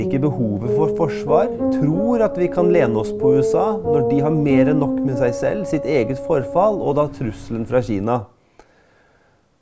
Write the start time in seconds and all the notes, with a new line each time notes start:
0.00 F#3
0.63 G#3
1.26 A#3
1.58 C4
1.93 C#4
2.56 G#3
3.19 A3
3.83 A#3
4.49 C4
5.10 C#4